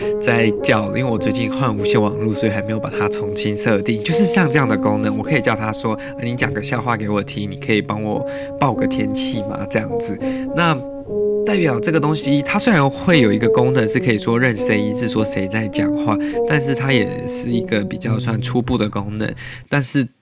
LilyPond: \new Staff \with { instrumentName = "tuba" } { \time 4/4 \tempo 4 = 103 gis4 cis'4 c'4 gis4 | cis'4 gis2 ais4 | c'4 cis'2 cis4~ | cis2 cis'4 c'4 |
cis'4 ais8 c'8 cis'4 gis4~ | gis4 cis'4. b8 a4 | fis4 b4 cis'4 d'4 | ais4 b4 fis4 b,4 | }